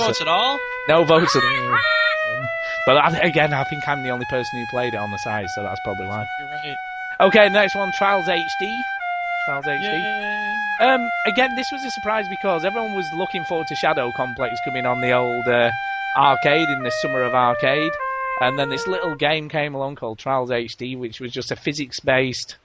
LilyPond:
\new Staff \with { instrumentName = "trumpet" } { \time 4/4 \tempo 4 = 100 b'2 cis''4 dis''4 | e''4 fis''2 gis''4~ | gis''4 fis''2. | g''2. f''4 |
g''4 gis''4 f''4 g''4~ | g''1 | f''2 g''4 f''4 | dis''4 d''4 c''4 ais'4 | }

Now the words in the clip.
votes at all. No votes at all. But I, again, I think I'm the only person who played it on the side, so that's probably why. You're right. Okay, next one, Trials HD. Trials HD. Um, again, this was a surprise because everyone was looking forward to Shadow Complex coming on the old uh, arcade in the summer of arcade. And then this little game came along called Trials HD, which was just a physics-based